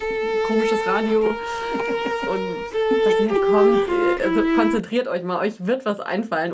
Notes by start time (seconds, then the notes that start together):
0.00 A4
1.21 A#4
2.72 A4
3.29 G4
3.88 F4
4.22 E4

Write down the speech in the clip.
komisches Radio und das herkommt, also konzentriert euch mal, euch wird was einfallen.